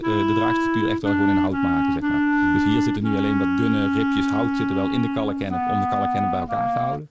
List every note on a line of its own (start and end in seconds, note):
0.00 1.00 E4
1.01 1.49 D4
1.49 1.99 C#4
1.99 2.99 D4
3.01 5.47 C#4
5.47 6.47 B3
6.47 6.97 A#3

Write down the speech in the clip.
de draagstructuur echt wel gewoon in hout maken, zeg maar. Hmm. Dus hier zitten nu alleen wat dunne ripjes hout zitten wel in de kalkhennep om de kalkhennep bij elkaar te houden.